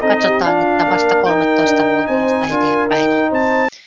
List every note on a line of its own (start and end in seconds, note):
0.00 0.43 C4
0.00 0.41 D#4
0.00 0.21 A4
0.00 0.42 D#5
0.24 0.43 G4
0.43 0.85 D4
0.43 1.26 D4
0.43 0.84 F4
0.43 1.25 F5
0.85 1.25 A#3
0.85 2.07 A#4
1.25 1.64 D#4
1.25 2.49 D#4
1.25 2.06 G5
1.64 2.05 D4
2.06 2.49 C4
2.06 2.48 C5
2.06 2.89 G#5
2.49 2.89 D4
2.49 2.88 F4
2.49 3.29 A#4
2.88 3.69 D#4
2.88 3.30 D#4
2.88 3.30 G5
3.29 3.69 C4
3.29 3.69 C5
3.29 3.69 A5